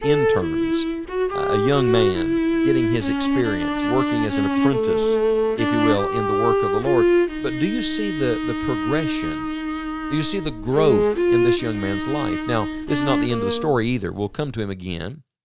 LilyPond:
\new Staff \with { instrumentName = "viola" } { \time 4/4 \tempo 4 = 140 a'4 e'4. fis'8 g'4 | fis'4 e'2 cis'4 | d'2 cis'4 a4~ | a4 d'4 g'2 |
f'4 dis'2.~ | dis'1~ | dis'4 gis4 f'4 dis'4~ | dis'2 d'4 ais4 | }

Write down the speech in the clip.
interns, uh, a young man getting his experience, working as an apprentice, if you will, in the work of the Lord. But do you see the, the progression do you see the growth in this young man's life? Now, this is not the end of the story either. We'll come to him again.